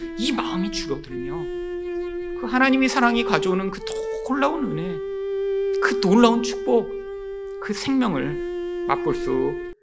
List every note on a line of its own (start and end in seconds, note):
0.00 1.05 E4
1.08 2.67 F4
2.67 3.75 G4
3.79 4.32 A4
4.32 8.11 G4
8.11 9.73 F4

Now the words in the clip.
이 마음이 줄어들며, 그 하나님의 사랑이 가져오는 그 놀라운 은혜, 그 놀라운 축복, 그 생명을 맛볼 수